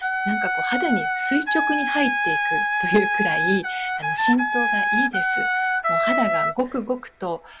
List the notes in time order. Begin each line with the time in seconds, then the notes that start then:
0.00 F#5
1.45 G#5
3.63 F#5
4.01 G#5
4.17 A5
4.37 G#5
5.12 F#5
5.83 E5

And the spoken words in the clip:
なんかこう肌に垂直に入っていくというくらい、あの浸透がいいです。もう肌がごくごくと、